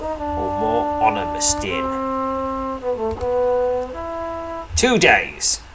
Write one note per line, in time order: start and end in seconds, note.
0.00 0.17 D#4
0.17 1.67 D4
1.69 2.80 C4
2.80 2.96 B3
2.96 3.14 A3
3.19 3.92 B3
3.92 4.67 E4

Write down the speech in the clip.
or more ominous din. Two days